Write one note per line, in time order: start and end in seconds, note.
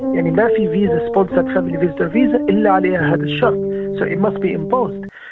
0.00 0.41 C4
0.41 0.84 A3
0.85 1.27 A#3
1.30 1.70 C4
1.70 2.12 C#4
2.12 2.97 D4
2.98 3.40 D3
3.40 5.09 G3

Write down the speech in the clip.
يعني ما في فيزا sponsored family visitor visa إلا عليها هذا الشرط. So it must be imposed.